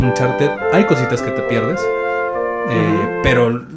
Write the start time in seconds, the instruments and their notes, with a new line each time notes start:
0.00 tuba G3, trombone D4, horn B4, trumpet G5
0.57 tuba A3, trombone A4, horn C5, trumpet F5
0.86 tuba B3, horn D5
1.16 tuba C4, trombone G4, horn C5, trumpet E5
1.43 tuba A#3
1.73 tuba A3, trombone F4, trumpet F5
2.33 tuba A#3, trumpet D5
2.58 horn A#4
2.88 tuba F3, horn A4, trumpet C5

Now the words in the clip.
Uncharted, hay cositas que te pierdes. Eh. Pero